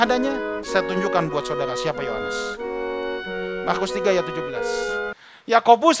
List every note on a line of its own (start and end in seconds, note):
0.00 0.65 G#3
0.00 0.64 D#4
0.00 0.65 G#4
0.00 0.62 B4
0.62 1.26 A#3
0.62 1.27 C#4
0.62 1.94 F#4
0.62 1.26 C#5
1.26 1.91 B3
1.26 2.56 B3
1.26 1.93 D#5
1.93 2.56 G#3
1.93 2.58 G#4
1.93 2.58 F5
2.56 3.20 A#3
2.56 3.21 C#4
2.56 3.23 F#4
2.56 3.87 F#5
3.21 3.85 F#3
3.21 4.50 F#4
3.21 3.87 A#4
3.85 4.49 B3
3.85 5.13 B4
3.85 4.52 D#5
4.51 4.85 A#3
4.51 5.13 G#4
4.51 5.13 F5
4.87 5.13 G#3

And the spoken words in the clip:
adanya? Saya tunjukkan buat saudara siapa Yohanes. Markus 3 ayat 17. Yakobus